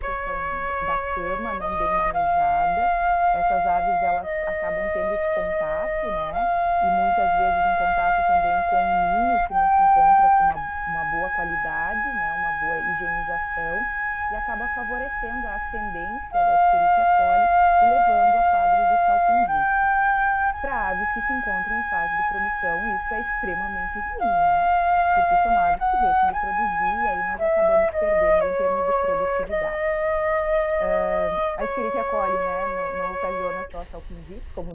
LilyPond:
\new Staff \with { instrumentName = "flute" } { \time 4/4 \tempo 4 = 57 cis''4. dis''8 f''2 | dis''2 f''2~ | f''4 g''4 gis''2~ | gis''2.~ gis''8 f''8~ |
f''2~ f''8 g''4 gis''8~ | gis''2. f''4~ | f''8 fis''8 gis''4 e''8 dis''8 cis''4 | dis''2 cis''2 | }